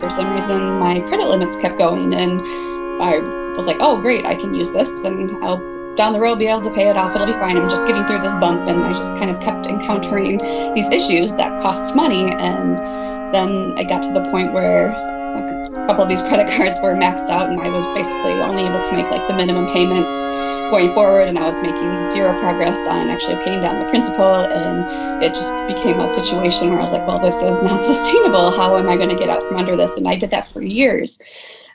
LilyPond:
<<
  \new Staff \with { instrumentName = "flute" } { \time 4/4 \tempo 4 = 64 gis'8 ais'8 c''4 cis''2~ | cis''2. c''4 | cis''4 dis''2 f''4 | dis''2~ dis''8. f''4~ f''16~ |
f''8. fis''4 f''8 fis''8 gis''4 fis''16~ | fis''8. f''2 gis''4~ gis''16~ | gis''8. fis''2.~ fis''16 | f''2 dis''2 | }
  \new Staff \with { instrumentName = "oboe" } { \time 4/4 dis'4 gis'2.~ | gis'2.~ gis'8 fis'8 | f'4 ais'4 gis'2~ | gis'1~ |
gis'2~ gis'8. cis''8 c''8 ais'16~ | ais'16 c''8 cis''2 ais'4~ ais'16~ | ais'2. b'4~ | b'4 ais'2. | }
  \new Staff \with { instrumentName = "clarinet" } { \time 4/4 c'8 cis'8 dis'4 f'2~ | f'2. dis'4 | cis'2 c'4 cis'4 | c'2~ c'8. cis'4~ cis'16~ |
cis'8. dis'4 cis'8 dis'8 f'4 fis'16~ | fis'8. gis'2 f'4~ f'16~ | f'8. dis'2.~ dis'16~ | dis'4. d'8 fis'2 | }
  \new Staff \with { instrumentName = "bassoon" } { \time 4/4 gis2 cis2~ | cis2. gis4 | ais8 gis8 fis4. f8 dis8 cis8 | gis2~ gis8. cis'4~ cis'16~ |
cis'8. c'4 cis'4 cis4 dis'16~ | dis'8. cis'2 d'4~ d'16~ | d'8. dis'4.~ dis'16 cis'8 b8 ais8 | gis8 f8 ais4 dis2 | }
>>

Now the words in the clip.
for some reason my credit limits kept going and i was like oh great i can use this and i'll down the road be able to pay it off. It'll be fine. I'm just getting through this bump. And i just kind of kept encountering these issues that cost money. And then i got to the point where couple of these credit cards were maxed out and I was basically only able to make like the minimum payments going forward and I was making zero progress on actually paying down the principal and it just became a situation where I was like, well, this is not sustainable. How am I going to get out from under this? And I did that for years